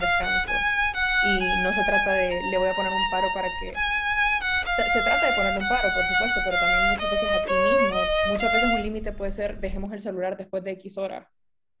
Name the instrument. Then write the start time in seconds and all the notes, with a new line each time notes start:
violin
0.00 F5
0.23 F#5
0.47 G#5
0.93 F#5
1.40 G#5
2.30 A#5
3.74 G#5
4.41 F#5
4.65 F5
5.60 F#5
6.50 F5
6.99 D#5
7.47 C#5
7.91 D#5
8.39 F5